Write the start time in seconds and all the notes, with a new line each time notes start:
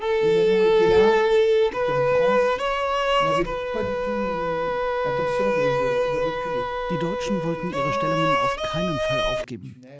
0.00 A4
1.73 B4
2.58 C#5
3.44 B4
7.72 C#5
8.57 D#5